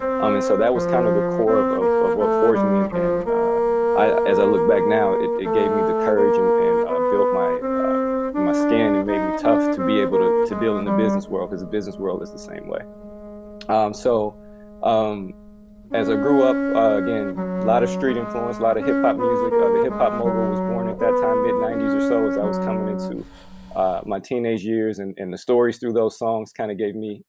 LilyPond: \new Staff \with { instrumentName = "bassoon" } { \time 4/4 \tempo 4 = 83 c'4 f4 c'8 ais8 a8 g8 | f8 ais2. a8~ | a8 ais4 b4 c'4 d'8~ | d'8 dis'8 d'8 c'8 ais8 gis8 g8 gis8~ |
gis1~ | gis2 cis'2 | fis4 gis4 cis'8 b8 ais8 gis8 | fis4 b4 cis'4 fis4 | }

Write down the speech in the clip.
Um, and so that was kind of the core of, of, of what forged me. And, and uh, I, as I look back now, it, it gave me the courage and, and uh, built my uh, my skin and made me tough to be able to to deal in the business world because the business world is the same way. Um, so um, as I grew up, uh, again, a lot of street influence, a lot of hip hop music. Uh, the hip hop mogul was born at that time, mid '90s or so, as I was coming into uh, my teenage years, and, and the stories through those songs kind of gave me